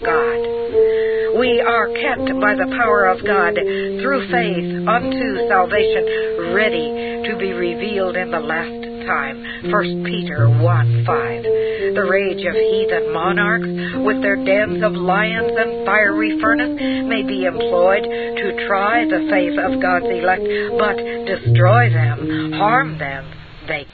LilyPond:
\new Staff \with { instrumentName = "tuba" } { \time 4/4 \tempo 4 = 84 ais4 a4 ais4 c'4 | ais8 gis8 g4 f4 c'8 ais8 | a4 ais2.~ | ais4. f4 ais,4 ais8 |
a8 g4 a4 f4 c'8~ | c'8 f4 ais4 dis'8 d'8 c'8~ | c'8 ais2 dis'8 d'8 c'8 | ais8 gis8 ais4 ais,4 dis4 | }